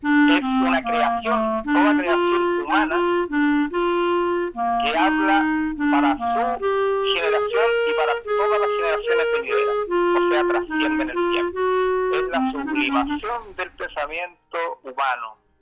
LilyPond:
\new Staff \with { instrumentName = "clarinet" } { \time 4/4 \tempo 4 = 146 d'4 c'4 ais4 a4 | d'4 f'4. dis'8 f'4 | d'4 f'2 ais4 | dis'2 d'4 ais4 |
g'4. gis'8. ais'4.~ ais'16 | gis'2 ais'4 gis'4 | f'2 dis'4 f'4 | fis'2 c'8 cis'16 dis'16 d'16 cis'8 d'16 | }